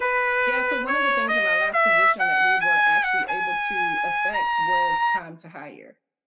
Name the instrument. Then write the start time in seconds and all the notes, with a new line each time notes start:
trumpet
0.00 B4
0.87 C#5
1.28 D#5
1.73 E5
2.18 F#5
2.61 G#5
3.03 F#5
3.27 G#5
4.33 A#5